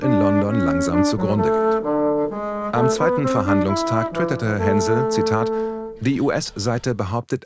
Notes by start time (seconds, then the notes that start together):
0.00 D4
0.46 C#4
0.90 D4
1.17 F#3
1.36 A3
1.82 D3
2.30 G#3
2.73 A3
2.97 B3
3.22 C4
3.44 D4
3.67 E4
4.11 E3
4.57 A3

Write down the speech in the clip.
in London langsam zugrunde geht. Am zweiten Verhandlungstag twitterte Hensel, Zitat, die US-Seite behauptet